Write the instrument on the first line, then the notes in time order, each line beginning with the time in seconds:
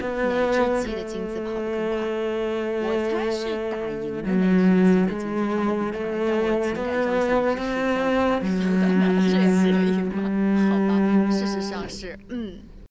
cello
0.00 B3
0.86 A3
4.23 F#3
5.09 G#3
5.93 A3
6.75 B3
7.57 C4
8.41 F#3
10.12 G3